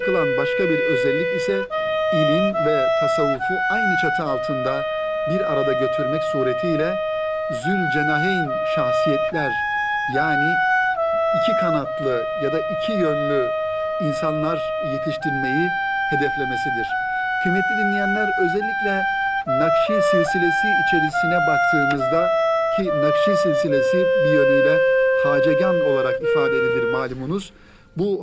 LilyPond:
\new Staff \with { instrumentName = "clarinet" } { \time 4/4 \tempo 4 = 71 b'2 dis''4 e''4 | fis''4 dis''2.~ | dis''4 fis''4 dis''4 gis''4 | fis''4 e''4 dis''2~ |
dis''2 g''2 | fis''2 g''4 e''8 d''8 | g''4 f''4 e''4 d''4 | c''2. ais'4 | }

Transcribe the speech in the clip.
kılan başka bir özellik ise ilim ve tasavvufu aynı çatı altında bir arada götürmek suretiyle zülcenaheyn şahsiyetler yani iki kanatlı ya da iki yönlü insanlar yetiştirmeyi hedeflemesidir. Kıymetli dinleyenler özellikle Nakşi silsilesi içerisine baktığımızda ki Nakşi silsilesi bir yönüyle hacegan olarak ifade edilir malumunuz. Bu